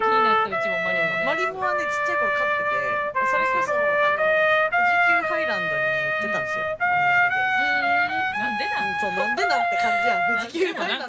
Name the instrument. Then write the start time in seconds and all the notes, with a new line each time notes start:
trumpet
0.00 A4
0.51 E5
1.61 D5
3.14 C5
3.66 D5
4.17 D#5
4.71 F5
5.21 D#5
6.79 F5
7.30 F#5
7.81 F5
8.08 F#5
8.33 G#5
9.40 F5